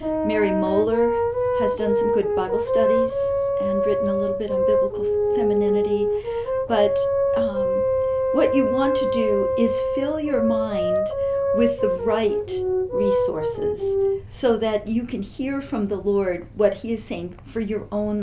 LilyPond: \new Staff \with { instrumentName = "horn" } { \time 4/4 \tempo 4 = 135 dis'2 ais'4 b'4 | ais'4 gis'8 ais'8 c''4 cis''4~ | cis''2 c''4 gis'4~ | gis'2 ais'8 c''8 cis''4~ |
cis''4 c''2.~ | c''2. cis''4 | dis''4 cis''4. c''8 ais'8 gis'8 | fis'4 b'4 ais'8 gis'8 g'4 | }